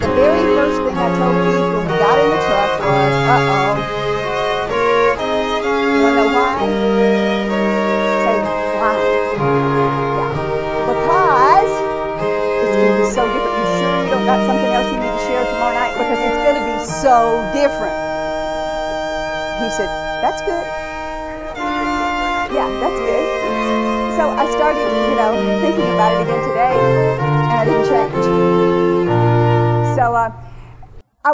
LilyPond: <<
  \new Staff \with { instrumentName = "violin" } { \time 4/4 \tempo 4 = 64 gis'4 cis''4 dis''4 f''4 | dis''4 cis''8 dis''8 f''4 dis''4 | cis''4 c''4 ais'2~ | ais'4 c''4 d''4 dis''4 |
f''2 g''2~ | g''2. f''4 | dis''2 d''4 dis''8 d''8 | c''4 ais'8 g'8 a'4 ais'4 | }
  \new Staff \with { instrumentName = "viola" } { \time 4/4 dis'4 gis'4 ais'8 c''8 cis''4 | c''4 ais'8 gis'4. ais'4~ | ais'4 gis'2 g'4~ | g'4 gis'4 ais'2 |
c''4 ais'2.~ | ais'1 | c''2 ais'2~ | ais'8 a'8 ais'4 f'2 | }
  \new Staff \with { instrumentName = "trombone" } { \time 4/4 c'4 cis'4 fis'4 gis'4~ | gis'8 fis'8 f'8 dis'8 cis'4 ais4 | dis'2 f'4 dis'4~ | dis'2 f'4 dis'4~ |
dis'4 d'4 dis'2~ | dis'2. f'4 | g'4 f'2 dis'8 f'8 | g'8 f'16 dis'16 f'8 dis'16 d'16 c'4 d'4 | }
  \new Staff \with { instrumentName = "double bass" } { \time 4/4 fis4 f4 dis4 cis4 | gis4 ais8 c'8 cis'4 g4~ | g4 gis4 cis4 dis4~ | dis4 gis8 g8 gis8 f8 g4 |
gis4 ais4 dis2~ | dis2 dis'4 d'4 | c'8 ais8 a4 ais8 a8 g8 f8 | dis8 c8 d8 dis8 f4 ais,4 | }
>>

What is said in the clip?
the very first thing I told Keith when we got in the truck was, uh oh. You want to know why? Say why? Yeah. Because it's going to be so different. You sure you don't got something else you need to share tomorrow night? Because it's going to be so different. He said, that's good. Yeah, that's good. So I started, you know, thinking about it again today, and I didn't change. So, uh, I